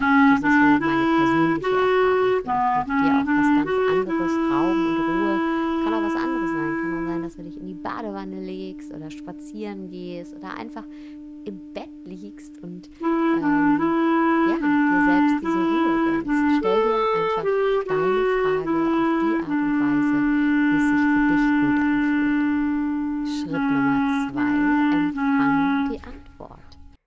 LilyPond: \new Staff \with { instrumentName = "clarinet" } { \time 4/4 \tempo 4 = 74 cis'8 d'8 e'4 fis'4 b8 cis'8 | d'8 fis'8 e'2.~ | e'4 d'2.~ | d'1 |
e'8 d'8 e'4 d'4 e'4 | d'8 a'4 g'8 fis'4 e'4 | d'1~ | d'4 cis'4 d'4 cis'4 | }